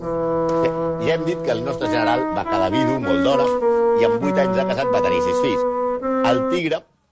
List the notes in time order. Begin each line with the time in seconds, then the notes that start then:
0.00 E3
1.80 D#4
2.44 E4
2.69 D#4
3.00 C#4
3.29 B3
3.59 A#3
4.20 F#3
4.79 B3
6.00 C4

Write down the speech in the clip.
Ja hem dit que el nostre general va quedar vidu molt d'hora i amb 8 anys de casat va tenir 6 fills. El tigre,